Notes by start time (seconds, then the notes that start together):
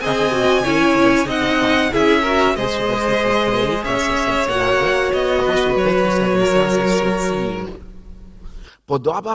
0.00 C4 G#4 D#5 G#5
0.31 F#4
0.64 C#4 E4 C#5
1.26 C4 D#4 D#5 F#5
1.91 C#4 E4 G#4 E5
2.22 F#4 A#4
2.55 G#3 G#4 C5 D#5
3.83 C#4 C#5 E5
4.48 A#3 F#4 F#5
5.13 B3 D#5
5.42 B4
5.75 F#3 C#5
6.39 A#4